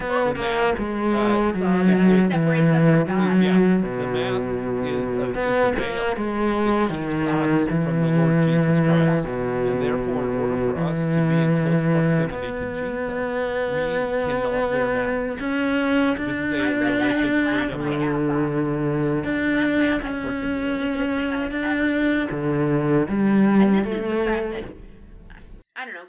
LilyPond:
\new Staff \with { instrumentName = "cello" } { \time 4/4 \tempo 4 = 78 b8 ais8 gis4 fis4 e4 | fis4 b,2 b8 ais8 | gis4 dis4 e2 | b,2 e2 |
b1 | cis'4 d'2 d4~ | d4 d'4 cis'2 | d'4 d4 g4 a4 | }